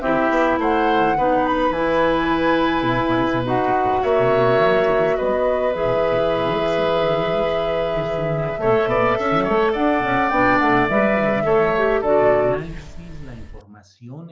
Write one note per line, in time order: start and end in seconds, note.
0.00 0.29 C4
0.00 1.17 E4
0.00 0.58 G4
0.00 0.57 E5
0.29 0.58 B3
0.58 1.15 A3
0.58 1.17 C5
0.58 1.46 F#5
1.17 1.70 B3
1.17 1.74 D#4
1.17 4.01 B4
1.46 1.72 B5
1.70 2.84 E3
1.70 3.44 E4
1.70 3.43 G#5
2.86 3.43 E4
3.44 4.02 D#4
3.44 5.73 F#4
3.44 4.02 F#5
4.01 5.17 A#3
4.01 5.16 C#5
4.01 5.16 E5
5.16 5.74 B3
5.16 8.60 B4
5.16 5.72 D#5
5.72 8.57 E3
5.72 8.59 G#4
5.72 9.72 E5
8.57 8.86 A3
8.57 10.32 A4
8.57 8.89 C#5
8.87 9.15 B3
8.87 9.17 D5
9.19 9.47 C#4
9.19 9.43 E5
9.43 9.75 A3
9.43 9.72 C#5
9.72 10.03 D4
9.72 11.43 D5
9.72 10.29 F#5
10.03 10.30 C#4
10.29 10.59 B3
10.29 10.89 D4
10.29 10.57 G5
10.58 10.89 A3
10.58 10.86 F#5
10.88 11.44 G3
10.88 11.43 B4
10.88 12.02 E5
11.43 12.01 A3
11.43 11.71 A4
11.43 12.00 C#5
11.77 12.04 G4
12.00 12.58 D3
12.00 12.61 F#4
12.00 12.57 A4
12.00 12.60 D5